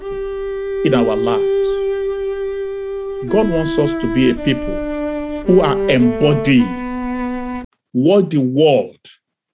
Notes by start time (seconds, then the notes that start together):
0.00 G4
3.27 E4
4.36 D4
5.45 G3
5.99 A3
6.57 B3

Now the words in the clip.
in our lives? God wants us to be a people who are embodying what the world